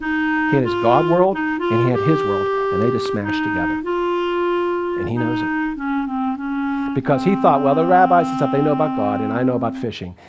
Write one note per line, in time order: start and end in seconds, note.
0.00 0.62 D#4
0.62 1.26 F4
1.32 1.58 D#4
1.58 1.90 F4
1.92 3.19 G4
3.20 3.82 D#4
3.82 5.10 F4
5.13 5.76 D#4
5.76 6.06 C#4
6.06 6.36 C4
6.36 7.00 C#4
7.01 9.87 C4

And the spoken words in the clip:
He had his God world and he had his world, and they just smashed together. And he knows it. Because he thought, well, the rabbis and stuff, they know about God, and I know about fishing.